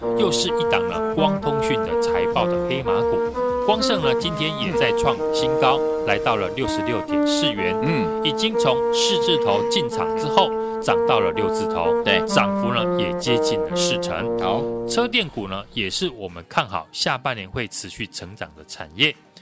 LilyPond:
\new Staff \with { instrumentName = "bassoon" } { \time 4/4 \tempo 4 = 127 ais,4 ais4 a8 g8 a4 | ais4 f4 ais4 b4 | c'8 ais8 gis4 ais4 dis4~ | dis2 dis'4 d'4 |
a2 ais2~ | ais4 a2 ais4 | a4 ais8 a8 g4 f4 | dis4 f4 ais,2 | }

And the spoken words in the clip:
又是一档呢光通讯的财报的黑马股。光盛呢，今天也在创新高，嗯、来到了六十六点四元。嗯，已经从四字头进场之后，涨到了六字头。对，涨幅呢也接近了四成。好，车电股呢，也是我们看好下半年会持续成长的产业，